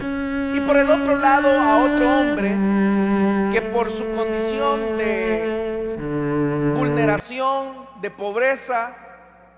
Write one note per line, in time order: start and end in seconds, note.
0.00 1.19 C#4
1.19 2.37 D4
2.37 3.57 G3
3.58 5.98 A3
5.98 7.18 D3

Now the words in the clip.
y por el otro lado a otro hombre que por su condición de vulneración, de pobreza,